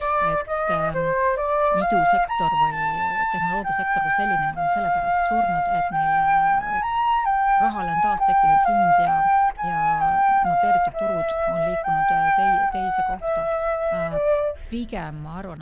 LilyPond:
\new Staff \with { instrumentName = "flute" } { \time 4/4 \tempo 4 = 132 d''4 dis''4 c''4 d''4 | f''4 ais''4 a''2 | g''2 f''2~ | f''4 g''4. gis''8 ais''4 |
g''4 gis''4 g''4 f''4 | g''4 gis''4 g''4 f''4 | e''2 g''2 | fis''4 e''2 d''4 | }